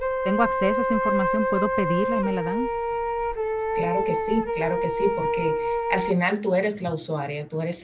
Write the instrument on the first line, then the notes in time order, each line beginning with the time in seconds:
flute
0.00 C5
2.22 A#4
3.35 A4
4.46 A#4